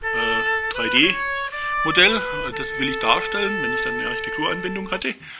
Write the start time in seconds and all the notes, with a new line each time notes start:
0.02 A4
0.74 B4
1.02 C#5
1.51 D5
2.02 B4
2.51 A4